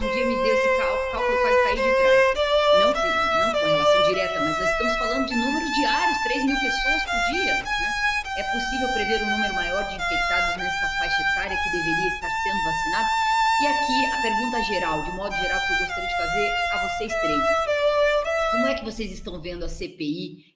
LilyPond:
\new Staff \with { instrumentName = "violin" } { \time 4/4 \tempo 4 = 102 c''2 b'4 c''4 | d''4 e''4 d''4 e''4~ | e''4 a''2 g''4 | f''8 g''8 gis''4 g''2~ |
g''4 f''4 g''4. gis''8~ | gis''8. a''2.~ a''16~ | a''2 g''4 f''4~ | f''4 e''4 d''4 e''4 | }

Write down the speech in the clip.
um dia me deu esse cálculo, eu quase caí de trás. Não, que, não com uma relação direta, mas nós estamos falando de números diários, 3 mil pessoas por dia. Né? É possível prever um número maior de infectados nesta faixa etária que deveria estar sendo vacinado? E aqui a pergunta geral, de modo geral, que eu gostaria de fazer a vocês três. Como é que vocês estão vendo a CPI?